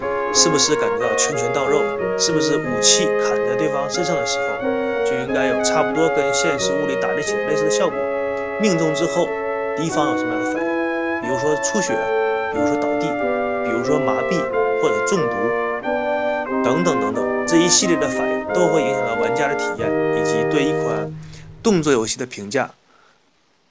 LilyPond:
<<
  \new Staff \with { instrumentName = "trumpet" } { \time 4/4 \tempo 4 = 91 cis''4. dis''8 f''4 dis''4~ | dis''2 f''4 fis''4 | gis''8 fis''8 f''4 dis''2 | e''2. fis''4 |
gis''4 a''4 g''4 f''4~ | f''4 e''4 f''4 d''4 | g''4 c''4 d''4 dis''4 | f''2 dis''2 | }
  \new Staff \with { instrumentName = "horn" } { \time 4/4 gis'4 ais'8 c''8 cis''2 | c''2 cis''2 | dis''4 cis''2 c''4 | cis''2. b'4~ |
b'4 cis''2 d''4~ | d''4 c''2 ais'4 | d''4 g'8 gis'8 g'8 f'8 dis'8 g'8 | c''4 ais'8 gis'8 g'2 | }
  \new Staff \with { instrumentName = "trombone" } { \time 4/4 f'4. fis'8 gis'4 ais'4 | gis'2. ais'4 | gis'2 ais'4 gis'4~ | gis'2 a'4 fis'4 |
e'2 a'2 | g'2 f'2 | d'4 dis'8 f'8 dis'8 d'8 c'8 dis'8~ | dis'4 d'4 ais2 | }
  \new Staff \with { instrumentName = "tuba" } { \time 4/4 cis'8 c'8 ais4. gis8 fis8 dis8 | gis2 cis'4 c'8 ais8 | c'4 cis'4 fis4 gis4 | cis'2. dis'4 |
e'4 cis'4 a4 d'4 | b4 c'8 ais8 a4 ais4 | b4 c'4 b4 c'4 | gis4 ais4 dis2 | }
>>